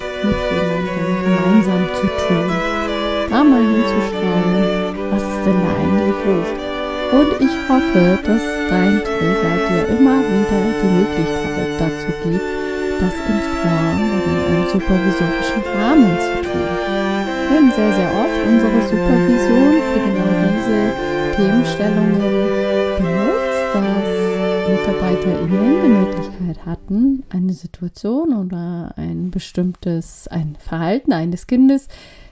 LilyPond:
<<
  \new Staff \with { instrumentName = "violin" } { \time 4/4 \tempo 4 = 73 d''4 cis''4 d''4 e''8 d''8 | cis''4 d''4 b'2 | d''4 g''4 fis''4 e''4 | fis''2. a''4~ |
a''2 g''4 f''4 | g''2. a''4~ | a''8 g''2~ g''8 d''4 | e''4 d''2 b'4 | }
  \new Staff \with { instrumentName = "violin" } { \time 4/4 b'4. ais'8 b'2 | a'2 g'2~ | g'8 fis'8 e'4 a'2~ | a'1 |
e''4 d''4 c''2 | d''4 c''2.~ | c''2. b'4 | c''4 a'2 g'4 | }
  \new Staff \with { instrumentName = "viola" } { \time 4/4 fis'2. e'4~ | e'4 d'2.~ | d'4 e'4 d'4 cis'4 | d'2. fis'4 |
e'4 f'4 e'4 f'4~ | f'4 e'8 d'8 e'4 f'4 | c'8 d'8 e'8 f'8 g'2~ | g'4 a'4 fis'4 d'4 | }
  \new Staff \with { instrumentName = "cello" } { \time 4/4 b4 fis4 b8 a8 gis4 | a8 g8 fis4 g4. a8 | b4 cis'4 d'4 a4 | d2. d'4 |
cis'4 c'4 ais4 a4 | ais8 g8 c'8 ais8 a8 g8 f8 g8 | a8 f8 c8 d8 e8 f8 g4 | c'4 fis4 d4 g4 | }
>>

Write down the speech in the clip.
mit jemandem gemeinsam zu tun. Da mal hinzuschauen, was ist denn da eigentlich los? Und ich hoffe, dass dein Träger dir immer wieder die Möglichkeit dazu gibt, das in Form oder in einem supervisorischen Rahmen zu tun. Wir haben sehr, sehr oft unsere Supervision für genau diese Themenstellungen benutzt, dass MitarbeiterInnen die Möglichkeit hatten, eine Situation oder ein bestimmtes, ein Verhalten eines Kindes